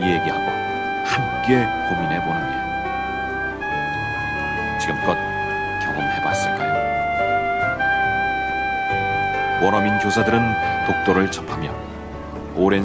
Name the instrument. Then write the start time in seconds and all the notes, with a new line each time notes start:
trumpet
0.00 G5
3.59 G#5
5.98 G5
6.59 F5
7.78 G5